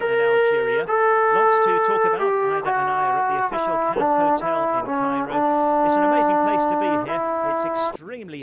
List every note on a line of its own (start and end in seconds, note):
0.00 0.85 A#4
0.87 2.18 A4
2.18 2.62 G4
2.64 3.51 F#4
3.51 3.95 E4
3.98 4.40 D4
4.40 4.84 E4
4.85 5.29 C#4
5.32 7.06 D4
7.06 7.95 E4